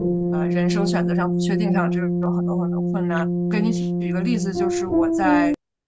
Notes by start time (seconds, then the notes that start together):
0.00 F3
4.54 F4
4.91 E4
5.23 D4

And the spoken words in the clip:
呃人生选择上不确定上，这有很多很多困难。给你举一个例子，就是我在